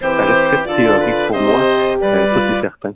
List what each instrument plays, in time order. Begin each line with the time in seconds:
0.01 bassoon E3, horn C4, oboe G4, clarinet C5
0.64 bassoon D3, horn F4, oboe A4, clarinet D5
0.99 oboe B4
1.31 bassoon C3, horn G4, oboe C5, clarinet D#5
2.00 bassoon G3, oboe B4, clarinet D5
2.31 horn F4